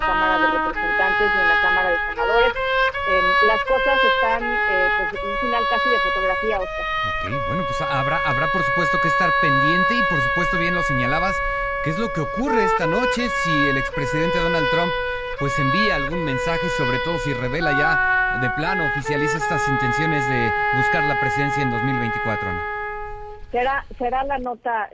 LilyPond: \new Staff \with { instrumentName = "oboe" } { \time 4/4 \tempo 4 = 82 dis'4 gis'2 ais'8 c''8 | cis''4 c''4 gis'4 cis''4~ | cis''4 dis''4 cis''2~ | cis''1~ |
cis''4 a'8 b'8 cis''4 b'4~ | b'4 cis''4 b'2 | fis'4. gis'8 a'8 gis'4.~ | gis'1 | }